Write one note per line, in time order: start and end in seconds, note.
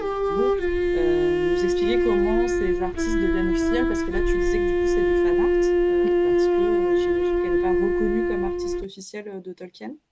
0.00 0.59 G4
0.59 2.94 F4
2.95 4.10 E4
4.10 8.81 F4